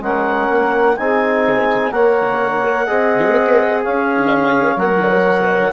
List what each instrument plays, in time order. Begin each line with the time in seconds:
0.00 bassoon G#3, trombone C#4, saxophone A#4, clarinet F#5
0.49 bassoon A#3
0.96 bassoon C4, trombone D#4, saxophone G#4, clarinet G#5
1.91 bassoon A#3, trombone A#4, saxophone C#5, clarinet F#5
2.85 bassoon C4, trombone G#4, saxophone D#5
3.82 bassoon C#4, saxophone C#5, clarinet F5
4.76 bassoon F#3, trombone A#4, clarinet F#5